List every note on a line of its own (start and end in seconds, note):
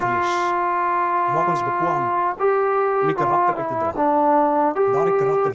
0.00 2.36 F4
2.39 3.16 G4
3.16 3.55 F4
3.55 3.95 E4
3.96 4.75 D4
4.75 5.53 G4